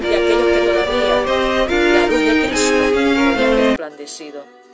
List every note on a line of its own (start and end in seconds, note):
0.00 0.85 A#3
0.00 0.84 F4
0.00 0.83 A#4
0.00 1.26 D5
0.85 1.27 B3
0.85 1.68 G4
0.85 1.24 D5
1.24 1.69 C4
1.24 1.66 C5
1.24 1.68 D#5
1.67 2.06 D4
1.67 2.09 F4
1.67 2.50 A#4
1.67 2.09 F5
2.06 2.48 D#4
2.06 2.92 D#4
2.06 2.51 G5
2.51 2.93 C4
2.51 3.15 G#4
2.51 2.93 G#5
2.92 3.34 C#4
2.92 3.33 C#4
2.92 3.56 F5
3.15 3.35 A#4
3.33 3.75 A3
3.33 3.76 C4
3.33 3.76 C5
3.57 3.76 D#5